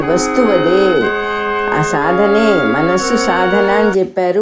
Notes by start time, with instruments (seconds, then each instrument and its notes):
0.00 bassoon C4, clarinet D#4, trumpet G#4, oboe F#5
0.98 bassoon G#3, clarinet G#4, trumpet C5
2.00 bassoon C#4, trumpet C#5, oboe F5
2.98 bassoon C4, clarinet A#4, oboe F#5
3.47 bassoon A#3